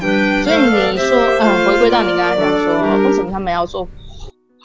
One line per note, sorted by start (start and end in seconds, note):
0.00 0.47 G3
0.00 0.47 D4
0.00 0.46 B4
0.00 0.45 G5
0.45 0.70 A3
0.45 0.96 A4
0.45 0.70 C5
0.45 0.92 F5
0.70 0.94 B3
0.70 0.94 D5
0.95 1.17 C4
0.95 1.42 G4
0.95 1.88 C5
0.95 1.42 E5
1.17 1.41 A#3
1.41 1.88 A3
1.41 2.35 F4
1.41 1.88 F5
1.89 2.35 A#3
1.89 2.36 A#4
1.89 2.82 D5
2.35 2.80 F#3
2.35 3.29 D4
2.35 2.79 A4
2.79 3.27 G3
2.79 3.25 G4
2.79 3.30 A#4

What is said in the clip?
所以你说，呃，回归到你刚刚讲说，为什么他们要做